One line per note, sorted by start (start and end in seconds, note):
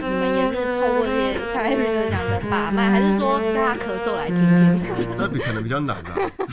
0.00 0.54 C4
0.54 1.05 B3
1.05 1.32 C4
1.37 1.59 A#3
1.59 2.13 A3
2.14 2.41 A#3
2.41 2.68 G#3
2.68 3.21 G3
3.21 3.74 A3
3.75 4.27 A#3
4.27 4.81 F3
4.82 5.35 A#2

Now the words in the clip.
你们也是透过这些像艾瑞就是讲的把脉，还是说叫他咳嗽来听听这可能比较难啊，